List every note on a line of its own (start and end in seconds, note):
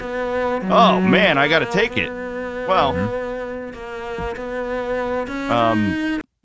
0.00 0.61 B3
0.61 1.24 F#3
1.25 1.87 A#3
1.87 3.73 B3
3.73 4.36 A#3
4.36 5.27 B3
5.27 5.58 C#4
5.58 6.21 D#4